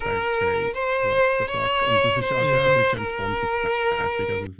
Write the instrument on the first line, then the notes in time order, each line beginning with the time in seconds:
violin
0.00 A#4
0.74 C5
1.48 C#5
2.21 C5
2.96 A#4